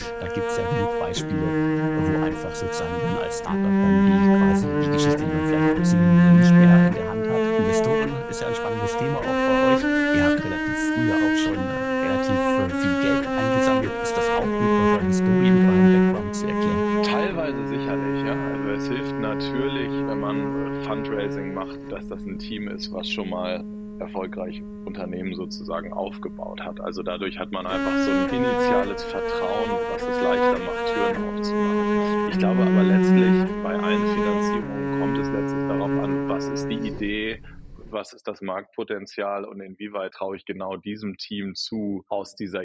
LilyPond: \new Staff \with { instrumentName = "cello" } { \time 4/4 \tempo 4 = 52 ais4 dis4 ais4 g4 | d8 dis8 f4 a4 ais4 | c'8 d'8 dis'4 c'4 cis'8 c'8 | ais8 gis8 fis4 gis4 cis4~ |
cis2. gis4~ | gis1 | cis'8 b8 ais4 b8 ais8 gis4 | fis4 gis4 cis2 | }